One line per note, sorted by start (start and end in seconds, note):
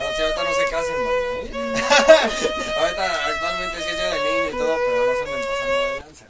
0.00 0.36 D#5
0.36 0.71 C#5
0.71 1.46 B4
1.52 2.26 C#5
2.26 3.00 D#5
3.00 3.75 E5
3.77 4.11 D#5
4.11 4.49 C#5
4.51 5.25 B4
5.25 6.00 C#5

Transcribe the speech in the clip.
Ahora sí, ahorita no se casen, banda, ¿eh? Ahorita actualmente sí es día del niño y todo, pero no se anden pasando de lanza.